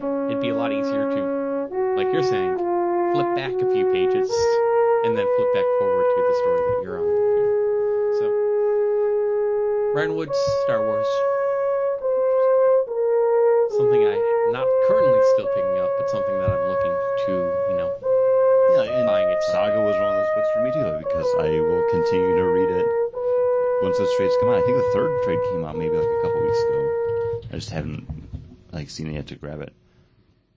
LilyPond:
\new Staff \with { instrumentName = "horn" } { \time 4/4 \tempo 4 = 70 cis'2 fis'4 f'4 | fis'4 ais'4 b'2 | gis'1 | cis''2 c''4 ais'4 |
gis'8 ais'8 c''4 cis''2~ | cis''4 c''4 dis''2~ | dis''8 cis''16 b'16 ais'2 b'4~ | b'2 ais'2 | }